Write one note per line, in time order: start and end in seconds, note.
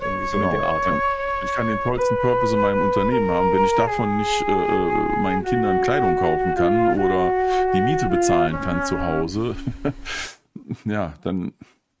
0.00 1.92 C#5
1.96 3.11 B4
3.11 3.86 A#4
3.86 5.40 G#4
5.41 6.55 F#4
6.55 6.94 F4
6.95 8.09 F#4
8.09 8.47 F4
8.50 9.27 C#4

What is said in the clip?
Irgendwie so genau. in der Art. Ja. Ich kann den tollsten Purpose in meinem Unternehmen haben. Wenn ich davon nicht äh, äh meinen Kindern Kleidung kaufen kann oder die Miete bezahlen kann zu Hause, ja, dann